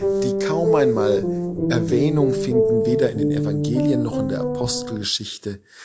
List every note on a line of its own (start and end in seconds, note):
0.00 0.62 G3
0.63 0.94 A3
0.95 1.22 G3
1.22 1.53 F3
1.57 1.87 E3
1.87 2.17 D3
2.17 2.49 G3
2.50 3.12 A3
3.15 3.74 D3
3.74 4.06 D4
4.11 4.37 C4
4.37 4.99 B3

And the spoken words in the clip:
die kaum einmal Erwähnung finden, weder in den Evangelien noch in der Apostelgeschichte.